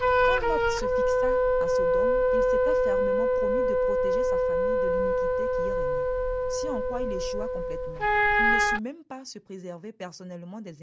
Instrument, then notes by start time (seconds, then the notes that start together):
oboe
0.00 B4
0.41 A#4
0.81 B4
7.99 G#4